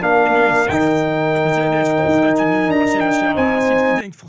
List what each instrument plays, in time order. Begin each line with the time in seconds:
0.00 tuba A#3, trombone D4, horn A#4, trumpet F5
0.68 tuba D#3, trombone D#4, trumpet G5
2.05 tuba D#4
2.37 trumpet G#5
2.68 tuba D4, trumpet A#5
3.00 trumpet G5
3.34 tuba C4, horn C5, trumpet G#5